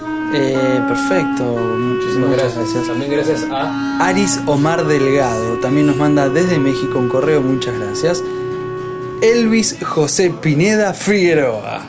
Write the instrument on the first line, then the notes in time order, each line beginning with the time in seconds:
clarinet
0.00 D#4
0.50 C#4
1.52 F#4
2.52 E4
3.05 D#4
3.55 C#4
4.59 F#4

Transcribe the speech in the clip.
Eh, perfecto. Muchísimas Muchas gracias. También gracias a Aris Omar Delgado también nos manda desde México un correo, muchas gracias. Elvis José Pineda Figueroa.